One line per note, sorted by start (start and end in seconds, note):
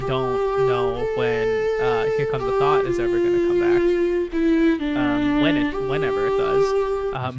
0.00 0.95 G4
0.97 2.39 A4
2.39 2.85 G4
2.85 4.28 F4
4.32 4.79 E4
4.79 5.72 D4
5.72 7.15 G4